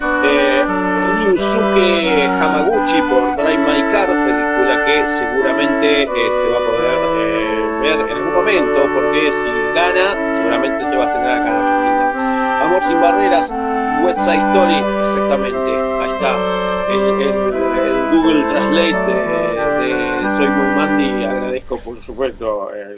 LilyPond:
<<
  \new Staff \with { instrumentName = "flute" } { \time 4/4 \tempo 4 = 89 d''2 e''4 fis''4 | g''8 fis''8 e''4 fis''2 | e''4 d''2 cis''4 | d''2. e''4 |
fis''4 g''4 a''4 g''4 | fis''4 g''4 d''4 e''4 | d''2 e''4 c''4 | d''4. c''8 b'2 | }
  \new Staff \with { instrumentName = "oboe" } { \time 4/4 fis'8 g'8 a'4 b'4 ais'4 | b'4 a'2.~ | a'4 b'2 a'4~ | a'1~ |
a'4 g'2. | a'4 b'2 c''4~ | c''2 b'4 a'4~ | a'4 g'8 fis'8 g'2 | }
  \new Staff \with { instrumentName = "clarinet" } { \time 4/4 d'2 g'4 cis'4 | d'4 e'4 d'2 | e'4 fis'4 e'2 | fis'2. e'4 |
d'2 c'4 d'4 | c'4 d'4 g'2 | a'4 g'4 e'2 | a4 d'2. | }
  \new Staff \with { instrumentName = "bassoon" } { \time 4/4 b4 fis4 g4 fis4 | b4 cis'4 d'2 | cis'4 b4 e4 a4 | d2. cis'4 |
d'4 b4 c'4 b4 | a4 g2 c'4 | fis4 g4 gis4 a8 g8 | fis8 e8 d4 g2 | }
>>